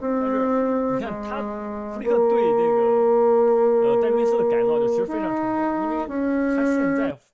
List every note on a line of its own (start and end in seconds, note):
0.00 1.02 C4
1.03 2.03 G#3
2.03 5.07 A#3
5.07 6.08 D#4
6.08 7.10 C#4